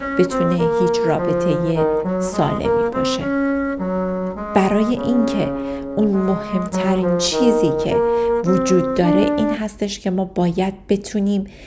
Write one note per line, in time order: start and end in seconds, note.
0.00 0.29 C#4
0.29 0.57 C4
0.57 1.16 A#3
1.16 1.74 F3
1.74 2.03 D#3
2.03 2.31 F#3
2.31 2.61 G#3
2.62 2.91 A#3
2.92 3.19 C4
3.19 3.77 C#4
3.78 4.35 F#3
4.35 4.93 G#3
4.95 6.11 C#3
6.11 6.70 G#3
6.71 7.00 F#3
7.01 7.30 F3
7.30 7.88 D#3
7.88 8.44 A#3
8.44 9.01 C4
9.01 9.58 D4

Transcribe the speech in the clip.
بتونه هیچ رابطه سالمی باشه. برای اینکه اون مهمترین چیزی که وجود داره این هستش که ما باید بتونیم